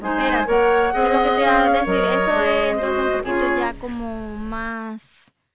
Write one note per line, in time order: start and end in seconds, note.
0.00 0.46 G#3
0.00 0.44 D#4
0.00 0.47 C5
0.00 0.49 G#5
0.44 0.93 A#3
0.44 0.90 A#4
0.44 0.93 C#5
0.44 1.39 F#5
0.92 1.40 C4
0.92 1.84 G#4
0.92 1.62 D#5
1.39 1.86 C#4
1.39 1.86 F5
1.63 2.76 C#5
1.84 2.31 F#3
1.84 2.30 A#4
1.84 3.24 D#5
2.31 3.23 G#3
2.31 2.79 G#4
2.76 3.24 F#4
2.76 3.22 C5
3.24 3.70 C#3
3.24 3.70 F4
3.24 3.70 G#4
3.24 3.71 C#5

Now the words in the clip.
espérate, es lo que te va a decir. Eso es entonces un poquito ya como más,